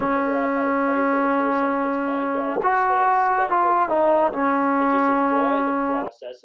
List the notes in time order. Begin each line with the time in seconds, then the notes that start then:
0.00 C#4
2.62 F#4
3.49 F4
3.88 D#4
4.32 C#4